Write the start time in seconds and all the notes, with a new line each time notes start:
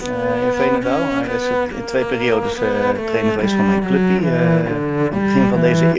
0.00 B3
0.82 C#4
1.26 B3
1.71 A#3
2.56 B3
2.96 A3
3.41 G3
3.82 F#3
4.22 E3
4.69 D3
5.12 G3
5.54 E3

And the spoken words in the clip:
in Veenendaal. Hij is in twee periodes trainer geweest van mijn clubpie aan het begin van deze